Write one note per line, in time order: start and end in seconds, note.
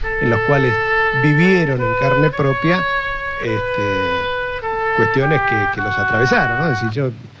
0.03 1.76 A4
1.77 2.32 B4
2.32 3.46 C#5
3.46 4.62 B4
4.62 5.19 A4
5.20 5.76 G4
5.76 6.91 F#4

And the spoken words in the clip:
en los cuales vivieron en carne propia este, cuestiones que, los atravesaron. ¿no? Es decir, yo,